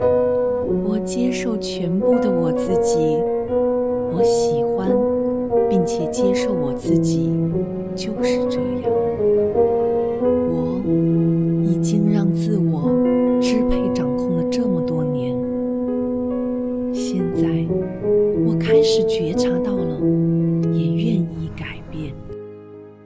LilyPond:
\new Staff \with { instrumentName = "tuba" } { \time 4/4 \tempo 4 = 90 b4 fis2 b4 | ais4~ ais16 b4 ais4 b8.~ | b16 ais4 b4 e4 fis8.~ | fis16 b4 ais8 gis8 ais4 b8.~ |
b16 e2. b8.~ | b1~ | b2 e8 fis8 gis8 e8 | a4 b4 e2 | }